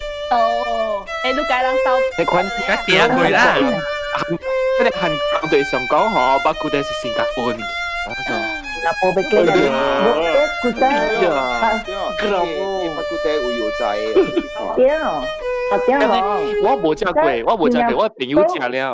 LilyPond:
\new Staff \with { instrumentName = "violin" } { \time 4/4 \tempo 4 = 113 d''2 e''4 c''4 | f''2 d''2~ | d''16 c''4 d''4 g''4 f''8.~ | f''16 dis''4 d''8 dis''8 f''4 g''8.~ |
g''16 gis''4 g''8 f''8 dis''4 f''8.~ | f''16 g''4 f''4 dis''4 d''8.~ | d''1 | dis''4 b'4 ais'8 gis'4. | }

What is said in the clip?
哦，诶，你解人到，你看，解点佢啦？因为韩国对上讲嗬，我估第是新加坡嘅物件。新加坡被惊嘅，古仔，嘅嘅不古仔会有在。点哦？啊点咯？我冇食过，我冇食过，我朋友食了。